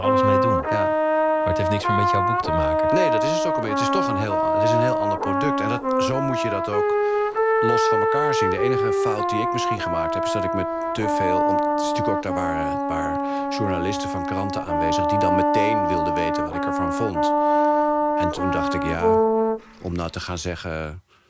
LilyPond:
\new Staff \with { instrumentName = "trombone" } { \time 4/4 \tempo 4 = 98 c'4 dis'2 f'4 | dis'2 cis'4 dis'4~ | dis'8 cis'4 c'8 e'4 gis'4 | a'2 g'4 f'4 |
e'2 d'2 | cis'1 | d'2. cis'4 | d'2 cis'4 a4 | }